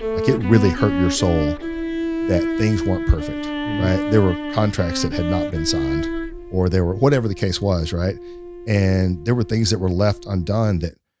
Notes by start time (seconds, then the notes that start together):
0.00 A3
0.42 B3
0.77 C#4
1.18 D4
1.61 E4
3.17 D4
4.77 C4
5.11 D4
5.54 E4
6.31 F4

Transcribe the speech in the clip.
Like it really hurt your soul that things weren't perfect Mhm. right? There were contracts that had not been signed or there were whatever the case was right? And there were things that were left undone that